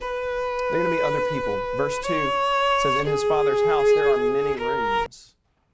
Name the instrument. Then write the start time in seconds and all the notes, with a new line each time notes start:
violin
0.00 B4
2.03 C#5
3.05 G#4
4.58 A#4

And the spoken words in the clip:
There are going to be other people. Verse 2 says, In his father's house there are many rooms.